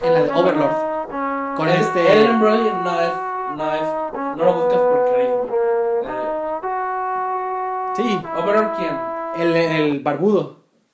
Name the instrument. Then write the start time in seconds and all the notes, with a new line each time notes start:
trombone
0.01 B3
0.27 C#4
0.53 D#4
1.10 C#4
1.66 F#4
3.58 D#4
4.14 C#4
4.37 B3
5.49 A#3
6.08 D#4
6.62 F#4
8.23 E4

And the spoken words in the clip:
en la de Overlord. Con El- este... Adrian Brody no es, no es, no lo buscas por carisma. Eh, Sí, Overall, ¿quién? el, el barbudo.